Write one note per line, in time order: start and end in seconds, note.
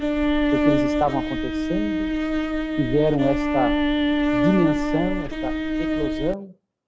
0.00 1.05 D4
1.07 3.17 D#4
3.17 5.28 D4
5.30 6.33 D#4